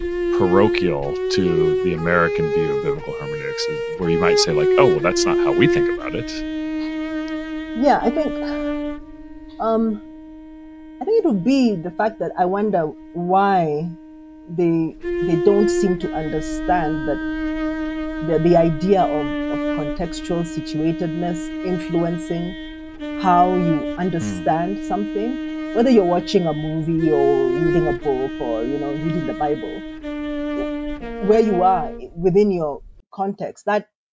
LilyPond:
\new Staff \with { instrumentName = "viola" } { \time 4/4 \tempo 4 = 60 f'4 fis'4 gis'4 ais'4 | gis'8 fis'8 f'4 dis'2 | d'4 dis'2.~ | dis'2. f'4 |
dis'2. d'4 | dis'2. d'4 | dis'2. f'4 | dis'2 d'4 ais4 | }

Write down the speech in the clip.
parochial to the American view of biblical hermeneutics, where you might say like, oh well, that's not how we think about it. Yeah, I think um I think it would be the fact that I wonder why they they don't seem to understand that the the idea of of contextual situatedness influencing how you understand something, whether you're watching a movie or reading a book or you know reading the Bible, where you are within your context, that